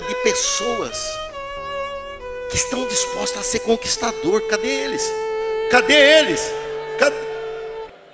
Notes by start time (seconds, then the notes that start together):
0.00 B4
0.42 C#5
0.88 D#5
1.32 C#5
2.19 B4
3.95 A4